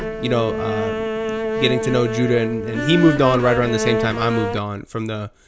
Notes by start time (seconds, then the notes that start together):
0.00 A3
2.74 D4
3.21 C4
3.40 A#3
3.64 A3
4.11 A#3